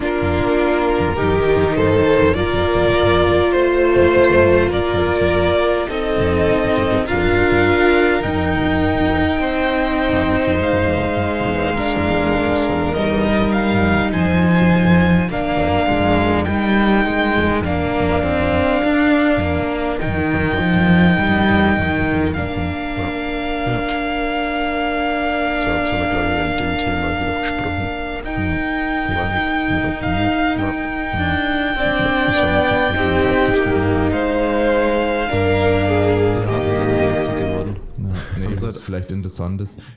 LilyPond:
<<
  \new Staff \with { instrumentName = "violin" } { \time 4/4 \tempo 4 = 51 ais'4. c''8 d''4 c''4 | d''4 dis''4 f''4 g''4~ | g''4 f''2 dis''8 f''8 | gis''4 f''4 g''4 f''4~ |
f''4 g''2 f''4~ | f''1 | g''4. f''8 g''2~ | g''4 f''2 dis''4 | }
  \new Staff \with { instrumentName = "violin" } { \time 4/4 f'4 g'8 a'8 ais'4 c''4 | ais'4 a'4 ais'2 | c''2 ais'2 | c''4 ais'2.~ |
ais'1~ | ais'1~ | ais'2. d''4 | g'4 c''4 ais'8 gis'8 g'4 | }
  \new Staff \with { instrumentName = "viola" } { \time 4/4 d'4 dis'4 f'2~ | f'4 dis'4 f'4 dis'4~ | dis'2 d'4 dis'4~ | dis'4 d'4 dis'4 d'4~ |
d'4 dis'2 d'4~ | d'1 | dis'2. d'4 | dis'2 d'4 ais4 | }
  \new Staff \with { instrumentName = "cello" } { \time 4/4 ais4 dis4 ais4 a4 | ais4 c'4 d'4 dis'4 | c'4 gis2 g4 | f4 ais8 gis8 g8 gis8 ais8 c'8 |
d'8 ais8 dis8 f8 g8 dis8 ais4~ | ais1 | dis'2~ dis'8 d'8 c'8 b8 | c'8 ais8 gis4 ais4 dis4 | }
>>